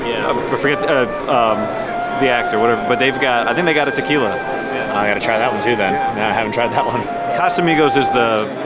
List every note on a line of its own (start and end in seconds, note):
0.00 0.61 A#4
0.62 1.23 D5
1.24 1.86 E5
1.86 3.06 F5
3.06 5.20 G5
5.22 5.82 G#5
5.82 6.11 G5
6.11 6.41 G#5
6.42 7.04 A#5
7.05 7.65 F5
7.65 8.26 G5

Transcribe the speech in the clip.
Yeah. Uh, forget uh, um, the actor, whatever. But they've got. I think they got a tequila. Yeah. I got to try that one too. Then. No, I haven't tried that one. Casamigos is the